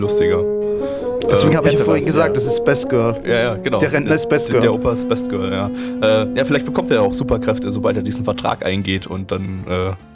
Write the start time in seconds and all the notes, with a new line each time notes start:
0.02 G#3
0.80 C#4
1.01 B3
1.22 A#3
1.59 G#3
2.02 F#3
2.22 G#3
2.46 A#3
2.64 B3
2.82 C#4
3.25 F#3
4.08 A#3
4.48 B3